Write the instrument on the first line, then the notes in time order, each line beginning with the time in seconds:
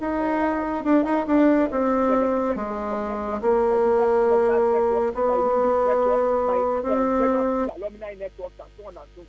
bassoon
0.00 D#4
0.84 D4
1.04 D#4
1.27 D4
1.71 C4
2.55 G#3
3.41 A#3
5.14 B3
6.82 C4